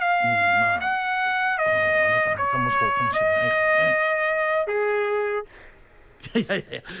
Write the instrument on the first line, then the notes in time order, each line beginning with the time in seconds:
trumpet
0.00 F5
0.80 F#5
1.58 D#5
2.37 C#5
3.12 D#5
4.67 G#4